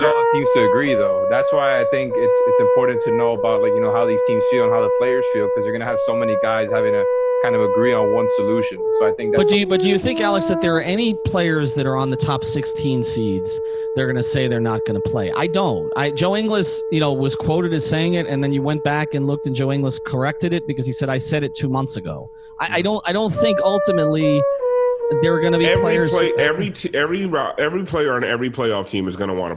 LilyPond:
\new Staff \with { instrumentName = "horn" } { \time 4/4 \tempo 4 = 72 ais'8 b'8 cis''4. b'4 ais'8 | b'2. cis''4 | b'2~ b'8 a'8 gis'8 fis'8 | e'4 a'2.~ |
a'1~ | a'1~ | a'1 | d''4 cis''8 b'8 ais'2 | }